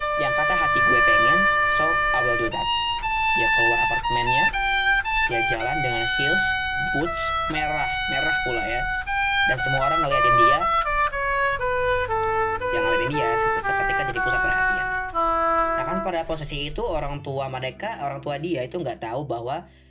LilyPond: \new Staff \with { instrumentName = "oboe" } { \time 4/4 \tempo 4 = 119 d''1~ | d''4 ais''4 a''2 | ais''8 a''8 g''4 a''8 g''8 fis''4~ | fis''2 e''4 fis''4~ |
fis''2 g''4 fis''8 e''8 | d''4 e''8 d''8 cis''4 b'4 | a'4 b'4 a'4 g'4 | fis'2 e'2 | }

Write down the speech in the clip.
yang kata hati gue pengen. So I will do that. Dia keluar apartemennya. Dia jalan dengan heels boots merah merah pula ya. Dan semua orang ngeliatin dia yang ngeliatin dia seketika jadi pusat perhatian. Nah kan pada posisi itu orang tua mereka orang tua dia itu nggak tahu bahwa